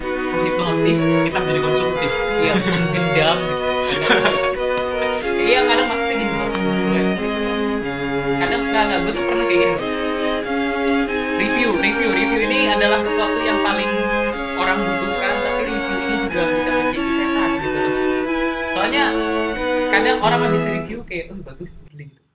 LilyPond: <<
  \new Staff \with { instrumentName = "violin" } { \time 4/4 \tempo 4 = 92 b'4. cis''8 dis''4 f''4 | fis''8 f''8 dis''4 cis''4 dis''4 | f''2 dis''2 | f''2 cis''4 dis''4 |
f''4 gis''4 g''4 gis''4 | ais''4 gis''4 f''2 | fis''4 gis''4 a''2 | gis''4 fis''2 e''4 | }
  \new Staff \with { instrumentName = "violin" } { \time 4/4 fis'4 gis'8 ais'8 b'2 | cis''4. b'8 ais'8 cis''8 b'8 ais'8 | gis'4 ais'2 gis'4~ | gis'2 ais'4 gis'4~ |
gis'2 ais'4 c''4 | cis''4 c''4 cis''2~ | cis''4 b'4 cis''4 b'4~ | b'4 cis''4 b'8 a'8 gis'4 | }
  \new Staff \with { instrumentName = "viola" } { \time 4/4 dis'4 e'4 fis'4 gis'4 | fis'1 | f'8 dis'8 cis'2 c'4 | cis'2 f'4 dis'4 |
cis'4 dis'4 cis'4 dis'8 gis'8~ | gis'8 g'8 gis'2. | cis'4 dis'4 e'4 fis'4 | e'2 dis'4 b4 | }
  \new Staff \with { instrumentName = "cello" } { \time 4/4 b4 e4 b4 ais8 gis8 | ais4 b4 ais4 b4 | cis'8 b8 ais8 gis8 fis4 gis4 | cis4 cis'4 ais4 c'4 |
cis'4 c'4 ais4 gis4 | dis'4 gis4 cis'4~ cis'16 b8. | ais4 b4 cis'4 dis'4 | e'4 a4 b4 e4 | }
>>